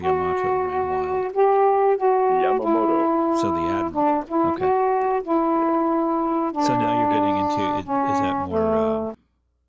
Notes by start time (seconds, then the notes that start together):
0.01 F#4
1.32 G4
1.97 F#4
2.60 E4
3.91 D4
4.27 E4
4.57 F#4
5.22 E4
6.52 D4
7.83 C#4
8.47 A3